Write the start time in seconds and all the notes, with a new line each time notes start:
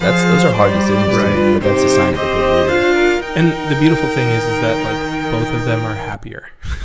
0.00 F3 G#4 C5 F5
0.52 G3 G4 D5
1.07 G2 B4
1.33 F4
1.60 C3 D#4 G4 C5
2.14 C4 G4 C5 D#5
2.65 D4 F4 F5
2.93 A#4
3.20 D#4 G5
4.27 D#3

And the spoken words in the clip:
that's those are hard decisions to make but that's a sign of a good leader And the beautiful thing is, is that like both of them are happier.